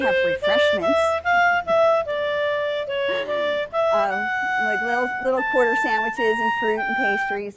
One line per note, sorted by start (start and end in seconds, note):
0.00 0.41 C5
0.41 0.81 D5
0.81 1.22 E5
1.23 1.64 F5
1.65 2.05 E5
2.05 2.87 D5
2.87 3.26 C#5
3.26 3.67 D5
3.72 4.08 E5
4.08 5.31 F#5
5.36 6.16 A5
6.16 6.76 A#5
6.76 7.38 G5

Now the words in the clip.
have refreshments. uh, like little, little quarter sandwiches and fruit and pastries